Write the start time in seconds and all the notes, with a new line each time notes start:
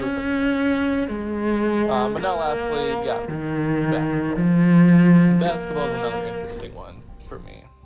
0.00 C#4
1.08 G#3
2.19 A#3
3.28 D#3
4.36 F3
5.47 A#3